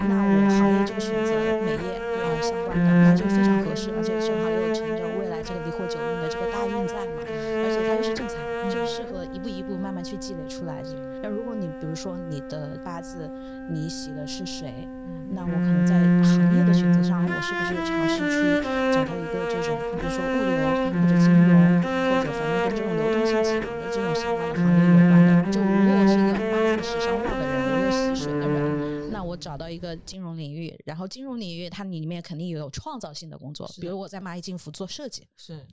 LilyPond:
\new Staff \with { instrumentName = "cello" } { \time 4/4 \tempo 4 = 66 g4 a4 ais4 f8 g8 | a2 ais2 | a4 ais4 c'2~ | c'1~ |
c'4 f2 f'8 e'8 | d'8 c'8 ais4 c'4 f4 | c'8 ais8 a4 ais4 f4 | g4 a8 ais8 c'4 d4 | }